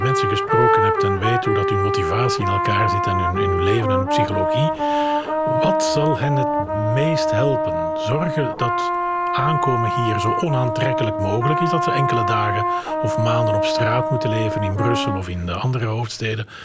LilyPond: \new Staff \with { instrumentName = "trombone" } { \time 4/4 \tempo 4 = 126 g'4 a'4 g'8 fis'8 g'4~ | g'4 f'2 g'4 | c'8 d'8 dis'4 d'4 dis'4~ | dis'4 d'4 dis'2~ |
dis'2 f'2~ | f'2 dis'2 | f'2. dis'4~ | dis'2. cis'4 | }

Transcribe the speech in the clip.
mensen gesproken hebt en weet hoe dat hun motivatie in elkaar zit en hun, in hun leven en hun psychologie, wat zal hen het meest helpen? Zorgen dat aankomen hier zo onaantrekkelijk mogelijk is. Dat ze enkele dagen of maanden op straat moeten leven in Brussel of in de andere hoofdsteden